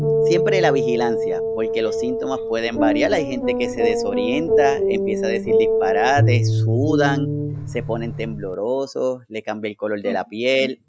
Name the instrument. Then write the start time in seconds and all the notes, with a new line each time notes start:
tuba
0.00 A3
2.76 D4
3.07 C#4
3.41 B3
3.78 A#3
4.11 B3
4.47 A3
4.77 G3
5.46 A3
6.16 A2
6.83 D3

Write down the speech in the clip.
siempre la vigilancia, porque los síntomas pueden variar. Hay gente que se desorienta, empieza a decir disparates, sudan, se ponen temblorosos, le cambia el color de la piel.